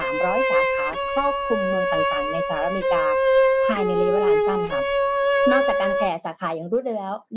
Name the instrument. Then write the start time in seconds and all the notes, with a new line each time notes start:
violin
0.00 C5
0.93 C#5
2.81 C5
3.76 G#4
4.69 C#5